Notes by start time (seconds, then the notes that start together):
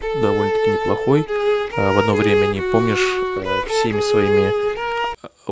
0.01 A4
1.27 G#4
1.71 A#4
2.13 G#4
2.56 F#4
3.44 B4
3.68 A4
3.91 G#4
4.75 A#4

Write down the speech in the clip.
довольно-таки неплохой. А, В одно время они, помнишь, э, всеми своими а,